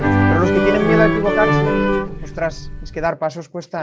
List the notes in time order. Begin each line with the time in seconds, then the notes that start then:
0.00 G2 B3 D4 G4
0.39 G3 D4 G4 B4
0.61 F#3
0.78 E3 C#5
0.86 E4
1.22 F#3 D4 A4 D5
1.45 D3
1.64 G3 B4
1.86 G4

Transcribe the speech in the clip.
veces. Pero los que tienen miedo a equivocarse, ostras, es que dar pasos cuesta.